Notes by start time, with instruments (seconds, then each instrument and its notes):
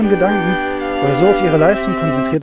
0.00 cello B3, viola D4, violin G4 G5
0.79 violin F5
1.55 cello C4, viola C4, violin E5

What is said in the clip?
in Gedanken oder so auf ihre Leistung konzentriert,